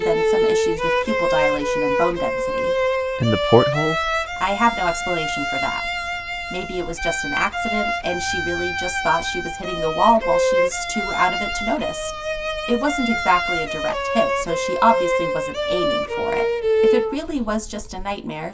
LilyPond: \new Staff \with { instrumentName = "violin" } { \time 4/4 \tempo 4 = 112 a'4. b'8 c''4 b'4 | c''2 d''4 e''4 | f''1~ | f''4 g''4 f''4 g''4~ |
g''2 dis''4 c''4 | f''2 dis''2 | f''4. dis''8 cis''4 c''4~ | c''4 d''4 ais'4 a'4 | }